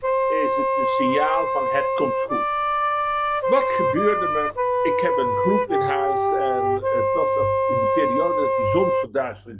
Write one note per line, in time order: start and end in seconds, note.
0.02 2.28 C5
2.28 3.41 D5
3.41 3.95 C5
3.95 4.51 D5
4.55 5.66 B4
5.66 6.79 G4
6.81 9.06 C5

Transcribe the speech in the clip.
is het een signaal van het komt goed. Wat gebeurde me? Ik heb een groep in huis en het was in de periode dat die zonsverduistering